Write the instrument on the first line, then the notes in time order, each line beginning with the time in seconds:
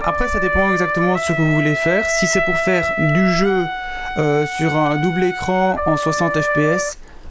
trumpet
0.00 D5
1.14 E5
3.44 F#5
5.76 D5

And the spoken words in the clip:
Après, ça dépend exactement de ce que vous voulez faire. Si c'est pour faire du jeu euh, sur un double écran en 60 fps,